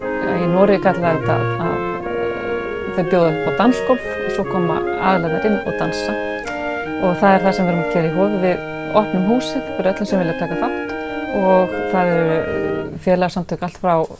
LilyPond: <<
  \new Staff \with { instrumentName = "trumpet" } { \time 4/4 \tempo 4 = 149 gis'2 ais'8 c''8 cis''4 | c''4 cis''2. | f''4 dis''2 cis''4 | f''4 g''4 gis''2 |
f''4 g''4 f''2 | g''1~ | g''4 gis''2 g''4~ | g''4 f''4. dis''4. | }
  \new Staff \with { instrumentName = "clarinet" } { \time 4/4 dis'4 f'4. a'8 ais'4 | a'4 ais'2~ ais'8 c''8 | cis''2 c''4 gis'4~ | gis'4 ais'4 c''2 |
ais'2 c''4 ais'4~ | ais'1~ | ais'4 c''4 ais'2 | c''2 ais'2 | }
  \new Staff \with { instrumentName = "horn" } { \time 4/4 c'2 cis'8 dis'8 f'4~ | f'2. fis'4 | gis'4 ais'4 gis'8 fis'8 f'4~ | f'8 dis'8 cis'4 dis'2 |
d'4 dis'2 d'4 | dis'1~ | dis'2 f'4 dis'4~ | dis'2 d'4 g'4 | }
  \new Staff \with { instrumentName = "tuba" } { \time 4/4 gis8 g8 f8 dis8 cis8 c8 ais,4 | f4 ais4. gis8 fis8 f8 | dis8 cis8 fis4 gis4 cis4 | cis'8 c'8 ais4 gis2 |
ais4 dis4 gis4 ais4 | dis2. dis'4 | cis'4 c'4 d'4 dis'8 d'8 | c'8 ais8 gis4 ais4 dis4 | }
>>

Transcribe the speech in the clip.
Í Nóri kallaði þetta að, að, að þau bjóða upp á dansgolf og svo koma aðlæðnar inn og dansa. Og það er það sem við erum að gera í hofi. Við opnum húsið fyrir öllum sem vilja taka þátt og það eru félagsamtök allt frá